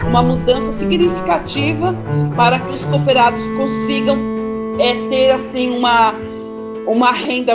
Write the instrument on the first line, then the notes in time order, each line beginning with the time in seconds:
double bass
0.01 E3
0.52 A3
0.77 G3
1.04 F#3
1.55 A2
2.06 D3
2.33 E3
2.57 F#3
2.83 D3
3.10 A3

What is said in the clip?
uma mudança significativa para que os cooperados consigam é, ter assim uma, uma renda